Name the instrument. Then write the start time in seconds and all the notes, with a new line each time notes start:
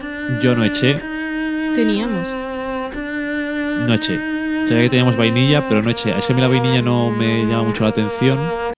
cello
0.00 D4
1.00 D#4
1.95 C4
2.93 D4
3.89 D#4
4.86 C4
5.84 A#3
6.79 G#3
7.77 A#3